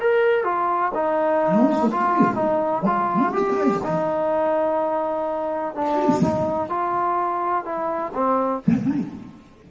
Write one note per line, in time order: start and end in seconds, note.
0.00 0.44 A#4
0.44 0.92 F4
0.94 1.90 D#4
1.91 2.35 F4
2.35 2.83 D#4
2.86 3.32 F4
3.32 3.80 G4
3.83 5.74 D#4
5.74 6.21 D4
6.21 6.69 D#4
6.69 7.64 F4
7.64 8.12 E4
8.14 8.62 C4